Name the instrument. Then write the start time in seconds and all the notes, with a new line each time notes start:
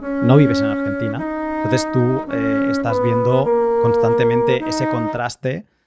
bassoon
0.00 C#4
1.17 D#4
2.27 C#4
2.86 B3
3.43 A#3
4.58 D#4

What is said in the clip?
no vives en Argentina. Entonces tú estás viendo constantemente ese contraste